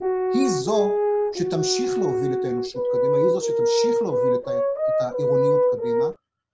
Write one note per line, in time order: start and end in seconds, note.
0.01 0.65 F#4
0.65 1.33 G#4
1.35 2.71 F#4
2.74 3.40 B4
3.40 4.08 A#4
4.08 4.42 B4
4.43 4.75 C#5
4.75 5.10 D#5
5.11 5.78 B4
5.78 6.12 A#4